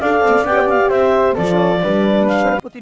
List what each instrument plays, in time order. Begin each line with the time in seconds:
0.00 double bass D4, horn A4, flute D5, clarinet F5
0.20 double bass C4
0.44 double bass B3, horn G4, clarinet G5
0.69 clarinet F5
0.89 double bass C4, flute C5, clarinet E5
1.34 double bass F3, horn F4, flute A4, clarinet D5
1.82 double bass G3, horn D4, flute B4
2.27 clarinet F5